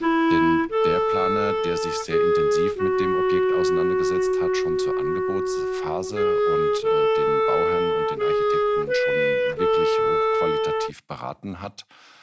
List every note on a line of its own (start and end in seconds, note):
0.00 0.68 E4
0.69 2.05 A4
2.08 2.75 G#4
2.75 6.13 F#4
6.13 6.81 G#4
6.81 8.16 A4
8.16 8.85 G#4
8.86 9.55 B4
9.56 10.90 A4